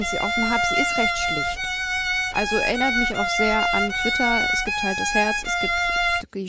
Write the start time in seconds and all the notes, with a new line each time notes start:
0.00 F5
1.55 F#5
2.34 G#5
2.74 F#5
3.14 F5
3.89 F#5
4.66 G#5
5.44 F5